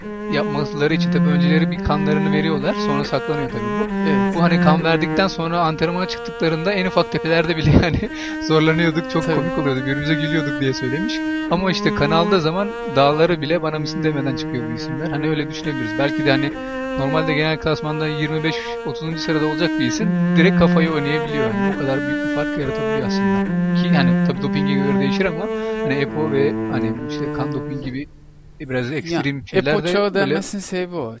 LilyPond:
\new Staff \with { instrumentName = "cello" } { \time 4/4 \tempo 4 = 69 gis4 f4 g4 gis8 ais8 | gis8 g8 f8 dis8 ais2~ | ais4~ ais16 dis'4 c'4 d'8.~ | d'16 dis'4 gis4 ais4 dis8.~ |
dis2 dis'4 c'4 | ais2 dis'4 f4 | ais8 a16 g16 d'4 a8 g8 f4 | g4 a4 a,4 d4 | }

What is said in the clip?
yapmaları için tabii önceleri bir kanlarını veriyorlar. Sonra saklanıyor tabii bu. Evet. Bu hani kan verdikten sonra antrenmana çıktıklarında en ufak tepelerde bile yani zorlanıyorduk. Çok Tabii. komik oluyordu. Birbirimize gülüyorduk diye söylemiş. Ama işte kan aldığı zaman dağları bile bana mısın demeden çıkıyor bu isimler. Hani öyle düşünebiliriz. Belki de hani normalde genel klasmanda 25-30. sırada olacak bir isim direkt kafayı oynayabiliyor. Hani o kadar büyük bir fark yaratabiliyor aslında. Ki hani tabii dopinge göre değişir ama hani EPO ve hani bu işte kan doping gibi biraz ekstrem Ya, şeyler EPO de çağı böyle denmesinin sebebi o.